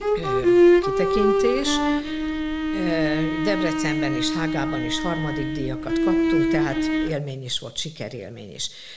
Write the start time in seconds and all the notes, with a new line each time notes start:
0.00 G#4
0.23 G4
0.43 F4
0.81 G4
1.63 D4
2.04 D#4
5.87 E4
6.69 D#4